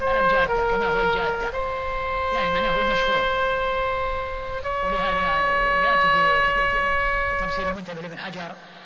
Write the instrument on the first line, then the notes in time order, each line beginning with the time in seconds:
oboe
0.00 C5
0.48 A#4
1.52 C5
4.63 C#5